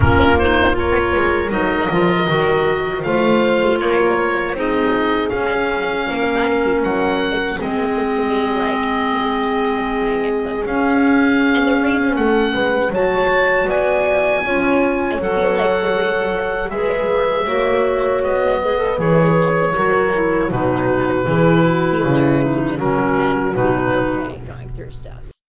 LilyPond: <<
  \new Staff \with { instrumentName = "oboe" } { \time 4/4 \tempo 4 = 79 ais'8 c''8 cis''4 dis''2 | f''4 cis''4 dis''4 f''4~ | f''4 fis''4 dis''2~ | dis''2 f''2 |
fis''4 a''4 gis''2 | fis''2 e''2 | dis''4 cis''2 b'4~ | b'2 ais'4 b'4 | }
  \new Staff \with { instrumentName = "horn" } { \time 4/4 f'4 ais'2. | c''4 ais'4 gis'2 | ais'2 gis'2~ | gis'1 |
a'8 b'8 cis''4 d''4 cis''4~ | cis''2 b'4 cis''4~ | cis''8 b'4. ais'4 fis'4 | gis'8 fis'8 e'4 fis'2 | }
  \new Staff \with { instrumentName = "clarinet" } { \time 4/4 cis'8 dis'8 f'4 dis'8 f'8 fis'4 | f'2 dis'4 cis'4~ | cis'2 c'2~ | c'2 cis'2~ |
cis'4 fis'2 f'4 | a'2 gis'4 fis'4~ | fis'8 gis'16 a'16 gis'4 fis'8 e'8 dis'4 | e'4. dis'8 cis'4 dis'4 | }
  \new Staff \with { instrumentName = "double bass" } { \time 4/4 ais4. gis8 fis8 f8 dis4 | a4 ais4 c'4 cis'4 | ais4 fis4 gis2~ | gis2 cis'2 |
a8 gis8 fis4 b4 cis'4 | fis2 gis4 ais4 | b4 e4 fis4 b,4 | e4 cis4 fis4 b,4 | }
>>